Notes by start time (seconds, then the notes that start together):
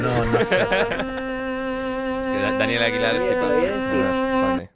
0.00 A#3
0.94 C4
2.74 B3
3.68 C4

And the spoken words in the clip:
no, no hacerla. Es que Daniel Aguilar es tipazo. A, ver, Juan,